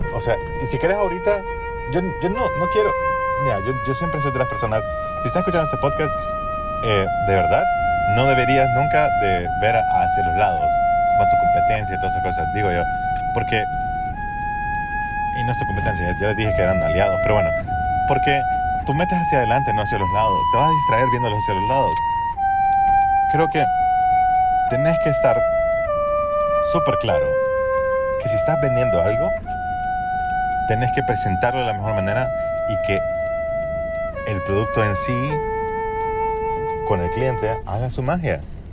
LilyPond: \new Staff \with { instrumentName = "flute" } { \time 4/4 \tempo 4 = 51 ais'2 c''4 cis''4 | dis''2 f''2 | fis''4 f''4 fis''2 | gis''2 e''4 fis''4 |
gis''4 b''4 ais''4 g''4 | fis''4 e''4 d''4 c''4 | e''4 fis''2 e''4~ | e''4 cis''4 a'2 | }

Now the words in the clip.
O sea, y si quieres ahorita, yo, yo no, no quiero, ya, yo, yo siempre soy de las personas, si estás escuchando este podcast, eh, de verdad, no deberías nunca de ver hacia los lados, como tu competencia y todas esas cosas, digo yo, porque, y no es tu competencia, ya les dije que eran aliados, pero bueno, porque tú metes hacia adelante, no hacia los lados, te vas a distraer viéndolos hacia los lados. Creo que tenés que estar súper claro que si estás vendiendo algo, tenés que presentarlo de la mejor manera y que el producto en sí con el cliente haga su magia.